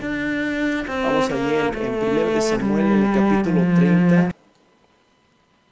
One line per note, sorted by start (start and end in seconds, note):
0.00 0.86 D4
0.87 1.30 C4
1.30 1.73 A#3
1.74 2.59 A3
2.61 3.44 G3
3.44 4.30 F3